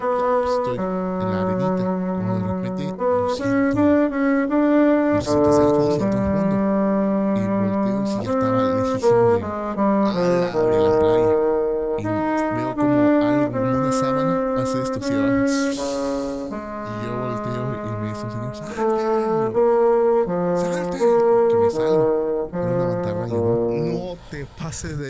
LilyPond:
\new Staff \with { instrumentName = "bassoon" } { \time 4/4 \tempo 4 = 80 b4 fis2. | b8 cis'8 d'8 cis'8 d'4 d4 | g2. c'4 | ais8 gis8 g8 f8 dis2 |
dis'4 d'4 c'2 | cis'4 cis4 gis2~ | gis4 a4 ais4 f4 | ais4 dis4 f4 ais,4 | }